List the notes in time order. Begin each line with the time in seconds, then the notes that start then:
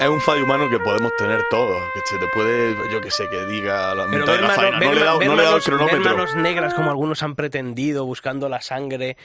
0.00 C5
0.78 A#4
1.53 C5
3.10 D5
5.40 C#5
6.14 A4
6.56 F4